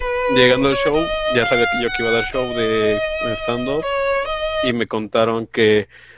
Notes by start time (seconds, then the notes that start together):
0.00 B4
0.69 C#5
0.94 D#5
1.39 F5
1.85 F#5
2.32 D#5
3.82 C#5
4.25 D#5